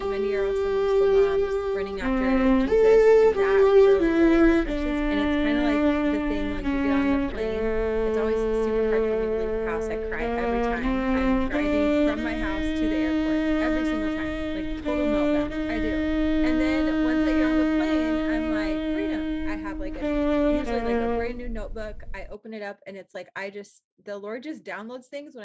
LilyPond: \new Staff \with { instrumentName = "viola" } { \time 4/4 \tempo 4 = 90 g'2. c'4 | a'4 g'4 e'4 d'4~ | d'2 cis'4 a4~ | a2.~ a16 ais8.~ |
ais16 c'4 d'4 dis'4.~ dis'16~ | dis'2~ dis'16 d'4 dis'8.~ | dis'1~ | dis'2 d'4 ais4 | }